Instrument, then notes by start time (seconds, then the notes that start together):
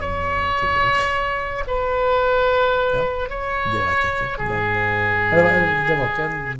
oboe
0.00 C#5
1.67 B4
3.29 C#5
4.37 G#4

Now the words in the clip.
enn eh, tidligere. Ja. Det veit jeg ikke, men uh, Det var, det var ikke en